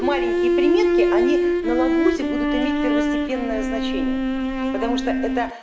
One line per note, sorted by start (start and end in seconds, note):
0.00 1.63 F4
1.63 2.17 E4
2.20 3.29 D4
3.30 5.48 C4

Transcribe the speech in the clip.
маленькие приметки, они на лагузе будут иметь первостепенное значение, потому что это